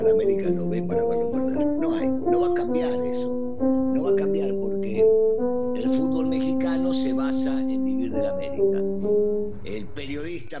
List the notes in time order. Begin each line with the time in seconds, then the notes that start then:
0.00 A3
0.21 G3
0.44 F3
0.91 A#3
1.32 C4
1.55 D4
1.78 E4
1.99 C4
2.25 F4
2.68 B3
3.59 C4
4.03 G3
4.96 A3
5.37 B3
5.82 C4
8.12 C#4
8.57 G3
9.02 G#3